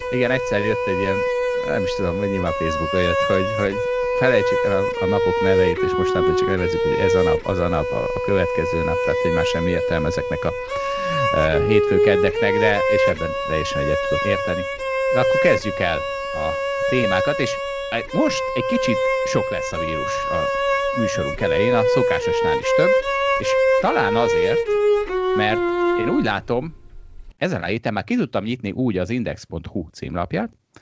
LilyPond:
\new Staff \with { instrumentName = "violin" } { \time 4/4 \tempo 4 = 73 b'2. cis''4~ | cis''8 b'4. ais'4 fis'4 | ais'4 b'2.~ | b'4 cis''4 gis'4 ais'8 c''8 |
cis''2 c''4 cis''4~ | cis''2 c''2 | cis''2 b'4 ais'8 c''8 | cis''8 c''8 ais'4 gis'8 fis'8 f'4 | }